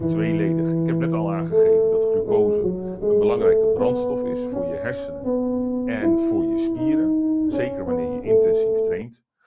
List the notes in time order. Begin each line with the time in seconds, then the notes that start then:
0.00 E3
1.49 A3
2.26 G#3
2.62 F#3
3.01 G#3
3.39 A3
3.77 B3
4.52 C#4
5.24 B3
6.02 E4
6.75 D#4
7.51 C#4
7.86 B3
8.25 A3